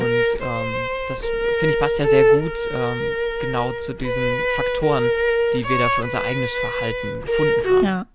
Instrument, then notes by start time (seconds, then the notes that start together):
viola
0.00 A#4
0.40 C5
1.22 A#4
2.03 A4
2.39 A#4
4.03 B4
4.82 A#4
5.64 C#5
6.02 B4
7.27 A#4
7.64 F#4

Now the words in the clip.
Und ähm, das finde ich passt ja sehr gut, ähm, genau zu diesen Faktoren, die wir da für unser eigenes Verhalten gefunden haben. Ja,